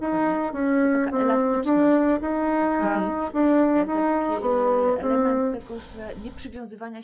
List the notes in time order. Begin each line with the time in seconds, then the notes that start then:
0.00 D#4
0.53 C#4
1.11 C4
1.64 D4
2.20 D#4
3.32 D4
3.86 D#4
4.41 B3
5.01 C4